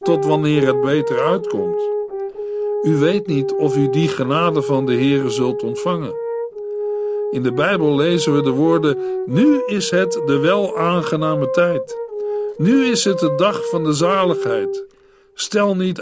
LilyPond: \new Staff \with { instrumentName = "horn" } { \time 4/4 \tempo 4 = 129 g'4 gis'4 ais'4 gis'4~ | gis'8 g'8 gis'2 g'4~ | g'4 gis'2.~ | gis'4 ais'4 gis'2 |
fis'8 gis'8 ais'4. gis'8 fis'4 | b'4 ais'2 a'8 ais'8 | c''4. ais'8 gis'4 ais'4 | c''4 ais'4 gis'8 g'4. | }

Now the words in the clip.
tot wanneer het beter uitkomt. U weet niet of u die genade van de Heere zult ontvangen. In de Bijbel lezen we de woorden: Nu is het de wel aangename tijd. Nu is het de dag van de zaligheid. Stel niet